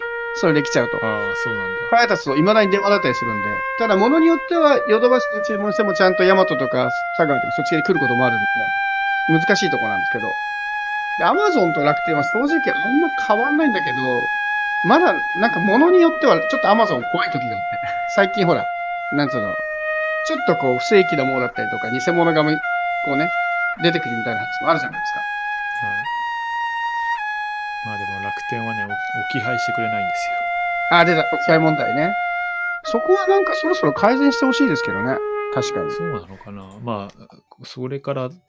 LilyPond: \new Staff \with { instrumentName = "trumpet" } { \time 4/4 \tempo 4 = 53 ais'2 c''2 | d''4 dis''4 f''4 g''4~ | g''4 gis''4 f''4 g''4 | gis''2 dis''4 f''4~ |
f''4 dis''4 f''4 fis''4 | f''4 fis''4 gis''4 ais''4 | gis''4. fis''8 f''2~ | f''4 dis''4 ais'4 gis'4 | }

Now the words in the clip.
それできちゃうと。ああ、そうなんだ。再配達と未だに電話だったりするんで。ただ、物によっては、ヨドバシで注文してもちゃんとヤマトとか佐川とかそっちに来ることもあるんで、難しいとこなんですけど。アマゾンと楽天は正直あんま変わんないんだけど、まだ、なんか物によってはちょっとアマゾン怖い時があって。最近ほら、なんつうの、ちょっとこう不正規なものだったりとか、偽物がむこうね、出てくるみたいな話もあるじゃないですか。はい。まあでも楽天はね、お置き配してくれないんですよ。あ、出た、置き配問題ね。そこはなんかそろそろ改善してほしいですけどね。確かに。そうなのかなまあ、それから